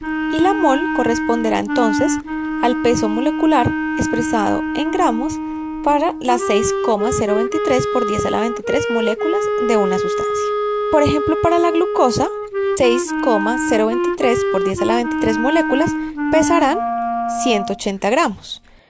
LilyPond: \new Staff \with { instrumentName = "clarinet" } { \time 4/4 \tempo 4 = 108 dis'2. d'4 | dis'1~ | dis'2.~ dis'16 f'16 g'8~ | g'8 gis'8 g'8 gis'2 ais'8~ |
ais'8 gis'2.~ gis'8~ | gis'2~ gis'8 g'8 f'8 dis'8~ | dis'4 f'8 g'4 f'8 dis'4~ | dis'4 d'4 ais2 | }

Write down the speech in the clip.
Y la mol corresponderá entonces al peso molecular expresado en gramos para las 6,023 por 10 a la 23 moléculas de una sustancia. Por ejemplo, para la glucosa, 6,023 por 10 a la 23 moléculas pesarán 180 gramos,